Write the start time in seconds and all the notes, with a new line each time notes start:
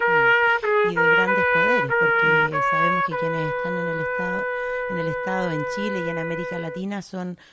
0.00 A#4
0.62 G#4
0.96 A#4
1.26 B4
1.89 A#4
2.51 C#5
3.11 B4